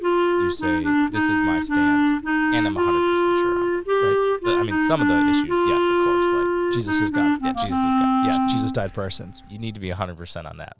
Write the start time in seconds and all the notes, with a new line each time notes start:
0.00 F4
0.59 D#4
0.82 D4
1.11 D#4
1.66 D4
2.22 D#4
2.74 F4
3.85 G4
4.41 F4
4.66 D#4
4.94 D4
5.46 F4
6.83 D#4
7.10 D4
7.39 C4
7.53 A#3
7.68 C4